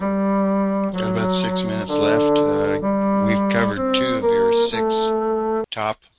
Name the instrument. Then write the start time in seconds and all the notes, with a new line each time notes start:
bassoon
0.00 G3
0.92 F#3
1.87 D3
2.81 G3
3.75 C4
4.21 A#3
4.71 A3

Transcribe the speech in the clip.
Got about six minutes left. Uh, we've covered two of your six top